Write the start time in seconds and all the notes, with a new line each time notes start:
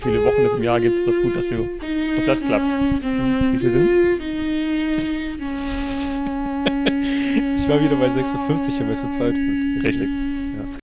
0.02 G#4
0.59 F4
1.81 D#4
2.41 C#4
3.01 C4
3.61 F4
4.19 D#4
5.39 C#4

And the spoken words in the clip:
viele Wochen es im Jahr gibt, ist das gut, dass du, dass das klappt. Hm. Wie viel sind's? Ich war wieder bei 56, aber es sind 52. Richtig.